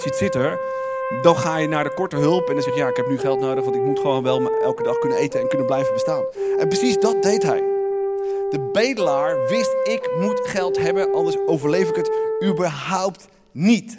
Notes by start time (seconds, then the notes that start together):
0.00 C5
2.13 B4
3.18 G4
4.24 A4
4.77 A#4
5.31 C5
6.35 G4
8.96 C5
10.00 B4
10.56 G4
11.61 A4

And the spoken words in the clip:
ziet zitten, dan ga je naar de korte hulp en dan zeg je, ja, ik heb nu geld nodig, want ik moet gewoon wel elke dag kunnen eten en kunnen blijven bestaan. En precies dat deed hij. De bedelaar wist, ik moet geld hebben, anders overleef ik het überhaupt niet.